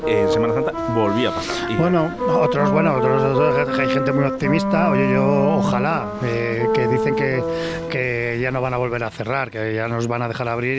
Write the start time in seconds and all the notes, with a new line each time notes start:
0.00 D#3
0.72 E4
1.45 F4
2.17 B3
2.57 G3
2.93 A3
3.31 B3
3.65 C4
4.42 G3
5.88 G#3
6.57 A3
7.28 E3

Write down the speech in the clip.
en Semana Santa volvía a pasar. Ya- Bueno, otros, bueno, otros hay gente muy optimista. Oye, yo ojalá eh, que dicen que, que ya no van a volver a cerrar, que ya nos van a dejar abrir